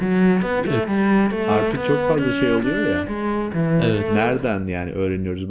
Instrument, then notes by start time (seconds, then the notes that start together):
cello
0.00 F#3
0.42 B3
0.66 A3
0.87 G3
1.30 A3
1.75 B3
2.18 C#4
2.62 D4
3.07 G#3
3.53 E3
3.93 A3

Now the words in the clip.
Evet. Artık çok fazla şey oluyor ya. Evet. Nereden yani öğreniyoruz?